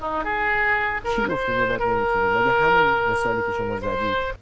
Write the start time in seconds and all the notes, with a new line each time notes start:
0.00 D#4
0.24 G#4
1.04 A#4
1.28 C5
1.79 A#4
3.81 C5